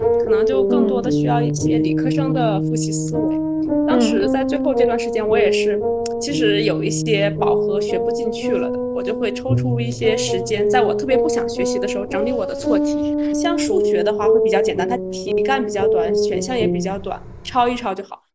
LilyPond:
\new Staff \with { instrumentName = "tuba" } { \time 4/4 \tempo 4 = 114 ais8 a8 g4 d4 dis4~ | dis2 dis'4 d'4 | c'4 ais4 gis4 ais4 | dis2 gis4 ais4 |
b2 b,4 b8 ais8 | gis4 ais4 b4 cis'4 | d'2 gis4 a4 | fis4 gis4 a8 gis8 fis8 f8 | }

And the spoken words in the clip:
可能就更多的需要一些理科生的复习思维。当时在最后这段时间，我也是。其实有一些饱和学不进去了的，我就会抽出一些时间，在我特别不想学习的时候整理我的错题。像数学的话会比较简单，它题干比较短，选项也比较短，抄一抄就好。